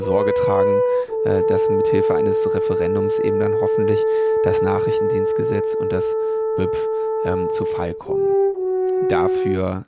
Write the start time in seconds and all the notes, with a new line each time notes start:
0.00 B4
1.08 A4
8.06 G4
8.54 F#4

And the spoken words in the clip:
Sorge tragen, äh, dass mithilfe eines Referendums eben dann hoffentlich das Nachrichtendienstgesetz und das BÜPF ähm, zu Fall kommen. Dafür